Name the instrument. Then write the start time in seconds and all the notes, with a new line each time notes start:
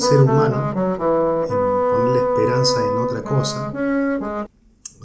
bassoon
0.00 B3
0.25 A3
0.49 G#3
0.74 F#3
0.98 E3
1.48 B3
3.24 G#3
3.72 C#4
4.19 G#3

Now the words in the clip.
ser humano en poner la esperanza en otra cosa, o